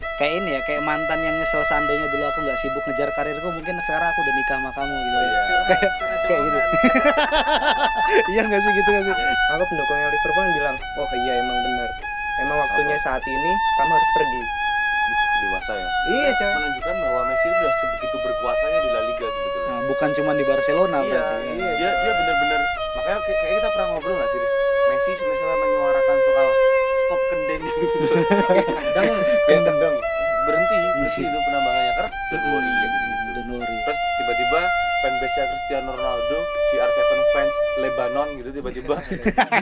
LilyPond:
\new Staff \with { instrumentName = "violin" } { \time 4/4 \tempo 4 = 50 e''2. gis''4 | fis''4 e''4 a''4 gis''8 fis''8 | gis''4 fis''4 gis''4 a''4 | gis''4 fis''4 e''4 dis''4 |
cis''2 f''4 dis''4 | cis''4 c''2 ais'4 | d''4 e''4 f''8. g''4~ g''16 | f''2 d''2 | }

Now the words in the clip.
Kayak ini ya, kayak mantan yang nyesel seandainya dulu aku nggak sibuk ngejar karirku, mungkin sekarang aku udah nikah sama kamu gitu Oh, ya. iya. Kayak kayak gitu. iya nggak sih gitu nggak sih? Apa pendukungnya Liverpool kan bilang, "Oh iya emang bener. Emang waktunya saat ini kamu harus pergi." Buh, dewasa ya. Iya, coy. Menunjukkan bahwa Messi itu udah sebegitu berkuasanya di La Liga sebetulnya. Nah, bukan cuma di Barcelona Iya, berarti. ya. iya. dia dia coy. bener-bener makanya kayak, kayak kita pernah ngobrol nggak sih Riz? Messi misalnya menyuarakan soal stop kendeng gitu. Kendeng. Kayak kendeng berhenti berhenti itu penambangannya karena don't worry ya gitu gitu Don't worry. terus tiba-tiba fanbase nya Cristiano Ronaldo CR7 fans Lebanon gitu tiba-tiba